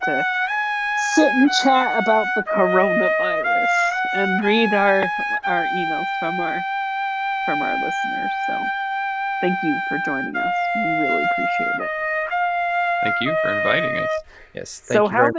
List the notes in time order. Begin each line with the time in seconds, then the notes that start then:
0.00 F#5
0.47 G#5
1.46 F#5
2.46 D#5
3.44 F5
3.91 F#5
4.42 G#5
5.42 G5
10.34 F5
11.79 D#5
12.30 F5
13.25 D#5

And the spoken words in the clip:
to sit and chat about the coronavirus and read our our emails from our from our listeners. So, thank you for joining us. We really appreciate it. Thank you for inviting us. Yes. Thank so, you how very-